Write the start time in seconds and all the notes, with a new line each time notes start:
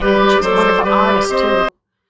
0.00 G3 G4 B4 D5
0.41 F#3 A4 C5
0.82 G3 G4 B4
1.29 C4 C5 D#5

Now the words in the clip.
And she was yes. a wonderful artist, too.